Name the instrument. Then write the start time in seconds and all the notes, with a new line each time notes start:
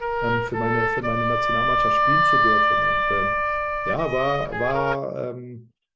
oboe
0.00 A#4
0.53 A4
1.02 D5
3.98 D#5
4.51 G#4
4.74 A#4